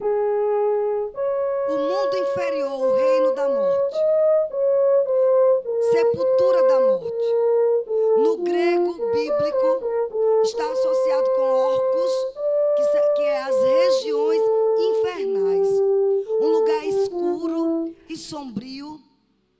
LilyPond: \new Staff \with { instrumentName = "horn" } { \time 4/4 \tempo 4 = 107 gis'2 cis''2~ | cis''4 c''4 cis''4 dis''4 | cis''4 c''4 ais'4 c''4~ | c''8 ais'4. a'4 f'4 |
ais'8 d''8 c''8 ais'8 a'8. ais'16 c''4~ | c''2 d''2 | c''4 a'2 g'4~ | g'4 a'4 g'8 f'8 e'4 | }